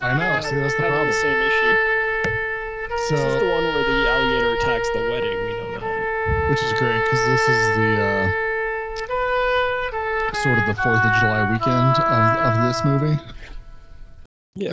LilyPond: \new Staff \with { instrumentName = "oboe" } { \time 4/4 \tempo 4 = 145 fis'8 gis'8 a'2.~ | a'2. ais'4~ | ais'1~ | ais'2 a'2~ |
a'1~ | a'2 b'2 | a'4 gis'4 fis'2 | e'1 | }